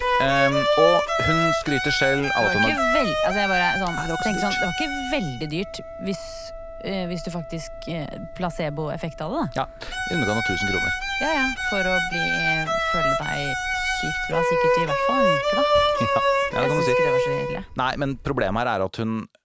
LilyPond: \new Staff \with { instrumentName = "violin" } { \time 4/4 \tempo 4 = 109 b'8 cis''8 d''4 e''4 fis''4 | g''4 e''8 dis''8 g''4 fis''4~ | fis''2 e''2~ | e''1~ |
e''2 fis''2 | g''4 fis''4 g''4 e''4 | fis''2 b'4 cis''4 | d''4 cis''4 b'2 | }